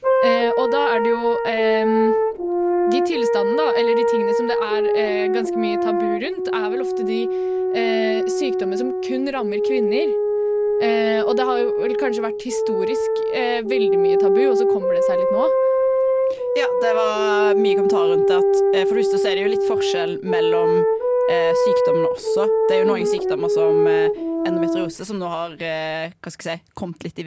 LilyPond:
\new Staff \with { instrumentName = "horn" } { \time 4/4 \tempo 4 = 77 c''8 ais'4. a'4 f'4 | ais'2 gis'8 fis'8 f'4 | fis'1 | gis'1 |
a'4. g'4. c''4~ | c''4 b'4 g'2~ | g'2 a'4 b'4~ | b'8 a'4 gis'16 fis'16 gis'4 e'4 | }